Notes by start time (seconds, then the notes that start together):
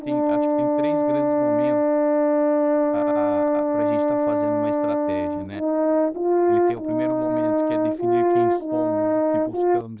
0.00 D4
5.52 D#4
6.14 F4
6.76 D#4
7.98 F4
8.59 D#4
9.53 F4